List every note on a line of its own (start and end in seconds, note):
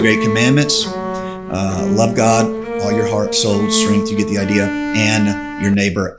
0.00 0.83 A3
0.83 1.72 F#3
1.74 2.18 G3
2.19 2.63 A3
2.64 3.52 A#3
3.52 4.40 A3
4.41 5.74 D4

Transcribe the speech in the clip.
great commandments? Uh, love God, all your heart, soul, strength. You get the idea. And your neighbor